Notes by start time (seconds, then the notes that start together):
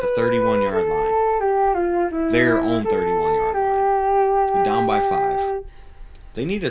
0.00 B4
0.72 A4
1.40 G4
1.74 F4
2.11 E4
2.84 A4
3.53 G4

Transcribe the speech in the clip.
the 31 yard line. Their own 31 yard line. They're down by five. They need a